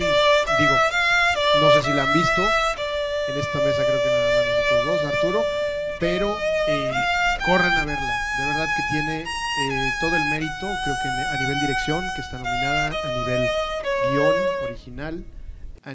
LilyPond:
\new Staff \with { instrumentName = "violin" } { \time 4/4 \tempo 4 = 130 d''4 e''4 f''4 d''4 | e''2 d''2~ | d''1~ | d''4 dis''2 f''4 |
g''4 gis''2. | ais''4 gis''4. fis''4.~ | fis''2. f''4 | dis''2 cis''2 | }